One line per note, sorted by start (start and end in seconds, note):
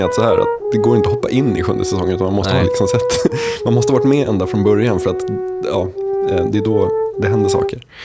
0.01 0.28 B4
0.28 0.58 A#4
0.60 1.19 G#4
1.19 2.38 F#4
2.39 3.28 B4
3.28 3.56 A#4
3.56 4.16 G#4
4.16 5.93 F#4
5.93 6.52 G4
6.53 7.12 A4
7.12 7.72 G4